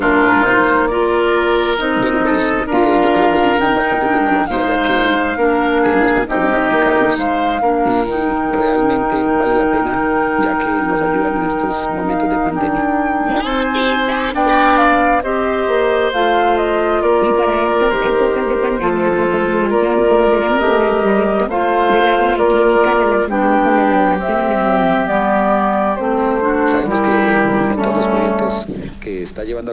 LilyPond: <<
  \new Staff \with { instrumentName = "flute" } { \time 4/4 \tempo 4 = 67 ais'8 c''8 d''4 dis''4 f''4 | g''4 f''2 dis''4 | f''4 g''2.~ | g''4. f''8 g''4 gis''4 |
g''8 f''8 dis''4 f''8 dis''8 d''4 | c''2 d''4 dis''4 | f''4 d''4 g''4 e''4 | d''4 c''4 ais'4 a'4 | }
  \new Staff \with { instrumentName = "oboe" } { \time 4/4 f'4 ais'4. a'8 ais'4~ | ais'4 c''4 ais'8 gis'8 g'4 | c''8 ais'2.~ ais'8~ | ais'2. c''4 |
d''4 c''2 ais'4~ | ais'4 a'4 ais'2 | c''4 ais'4 g'2~ | g'4. fis'8 g'4 cis'4 | }
  \new Staff \with { instrumentName = "clarinet" } { \time 4/4 d'8 dis'8 f'4 dis'4 f'4 | dis'8 d'8 dis'4 d'4 dis'4~ | dis'8 d'8 dis'2.~ | dis'1 |
d'4 g'4 f'2 | g'4 f'2 g'4 | f'2 d'4 c'4 | b4 c'8 d'8 e'4 a4 | }
  \new Staff \with { instrumentName = "bassoon" } { \time 4/4 ais2 c'4 d'4 | dis'4 gis4 ais4 c'8 ais8 | gis8 ais8 dis2.~ | dis4 dis'4 d'4 c'4 |
b4 c'8 ais8 a4 ais4 | dis4 f4 ais4 a8 g8 | a4 ais4 b4 c'4 | g4 a4 g2 | }
>>